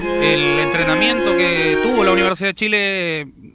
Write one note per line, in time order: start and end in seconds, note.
0.00 0.36 G#3
0.00 0.77 F4
0.00 0.38 C5
0.00 1.53 G#5
0.36 0.75 A#3
0.36 0.77 C#5
0.78 1.17 C4
0.78 1.16 D#4
0.78 1.54 C5
1.16 1.54 C#4
1.16 1.51 F4
1.51 1.90 D#4
1.51 1.90 F#4
1.51 2.30 A#4
1.51 1.91 G5
1.90 2.28 C#4
1.90 2.30 F4
1.90 2.30 F5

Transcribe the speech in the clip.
el entrenamiento que tuvo la Universidad de Chile,